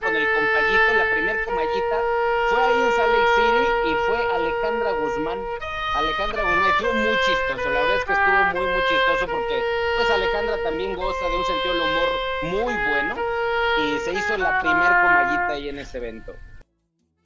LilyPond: \new Staff \with { instrumentName = "oboe" } { \time 4/4 \tempo 4 = 123 a'2. ais'4~ | ais'1~ | ais'2.~ ais'8 dis''8~ | dis''4 d''4 c''4. b'8~ |
b'8 g'4 c''4. ais'4~ | ais'2~ ais'8 c''4.~ | c''2 gis'4 ais'4~ | ais'4 gis'8 fis'8 f'2 | }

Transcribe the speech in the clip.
con el compayito, la primer comallita, fue ahí en Salt Lake City y fue Alejandra Guzmán. Alejandra Guzmán estuvo muy chistoso, la verdad es que estuvo muy, muy chistoso porque pues Alejandra también goza de un sentido del humor muy bueno y se hizo la primer comallita ahí en ese evento.